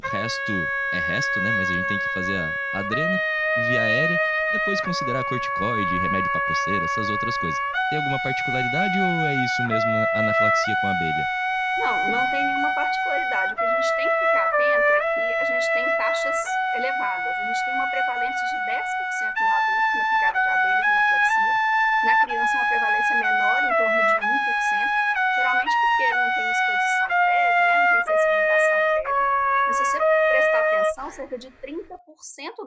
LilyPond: \new Staff \with { instrumentName = "trumpet" } { \time 4/4 \tempo 4 = 62 cis''2. dis''4~ | dis''4 cis''2. | fis''2 e''4 fis''4~ | fis''2 e''4 d''8 e''8~ |
e''4 fis''2. | a''4 fis''8 gis''8 a''4 gis''4 | fis''8 e''8 gis''4 fis''8 ais''8 fis''4 | f''4 dis''4 cis''4 dis''4 | }